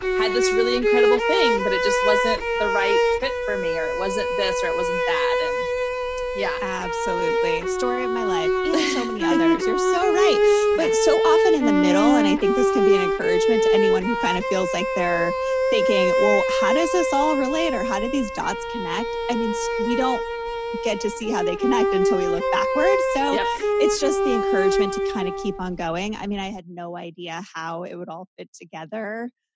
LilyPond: \new Staff \with { instrumentName = "violin" } { \time 4/4 \tempo 4 = 75 fis'4 gis'8 ais'8 b'4 ais'4 | b'1~ | b'8 ais'4 fis'2 e'8 | fis'8 gis'4 a'4 d'4 g'8~ |
g'8 a'4 ais'8 c''2~ | c''2. ais'4~ | ais'2~ ais'8 gis'8 g'4 | c''4 ais'8 gis'8 g'2 | }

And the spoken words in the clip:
had this really incredible thing, but it just wasn't the right fit for me, or it wasn't this, or it wasn't that. And yeah. Absolutely. Story of my life and so many others. You're so right. But yeah. so often in the middle, and I think this can be an encouragement to anyone who kind of feels like they're thinking, well, how does this all relate or how do these dots connect? I mean, we don't get to see how they connect until we look backward. So yep. it's just the encouragement to kind of keep on going. I mean, I had no idea how it would all fit together